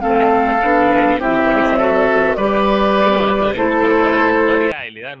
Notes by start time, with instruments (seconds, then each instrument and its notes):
0.00 bassoon A3, clarinet C4, oboe A4, flute F5
0.62 bassoon B3, clarinet D4
1.19 bassoon C4, clarinet E4, oboe G4, flute E5
1.77 clarinet F#4, oboe A4
2.35 bassoon G3, clarinet G4, oboe B4, flute D5
3.55 bassoon A3, clarinet E4, oboe A4, flute C5